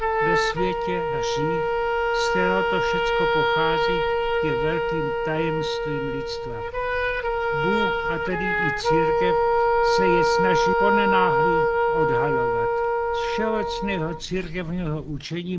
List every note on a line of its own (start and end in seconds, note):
0.00 0.54 A4
0.55 6.71 A#4
6.73 7.23 B4
7.23 8.30 A#4
8.30 8.83 G#4
8.83 14.19 A#4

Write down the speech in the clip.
ve světě, hřích, z kterého to všecko pochází, je velkým tajemstvím lidstva. Bůh a tedy i církev se je snaží ponenáhlu odhalovat. Z všeobecného církevního učení